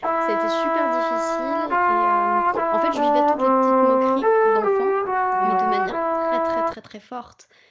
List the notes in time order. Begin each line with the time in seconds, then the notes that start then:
0.03 E4
1.70 F4
2.55 E4
2.95 D4
3.37 C4
4.22 A4
4.62 G4
5.06 F#4
5.91 E4